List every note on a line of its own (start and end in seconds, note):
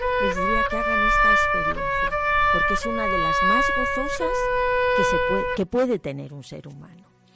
0.00 0.34 B4
0.34 0.69 C#5
0.69 1.74 D5
1.75 2.10 C#5
2.10 2.80 D5
2.81 4.19 C#5
4.19 5.57 B4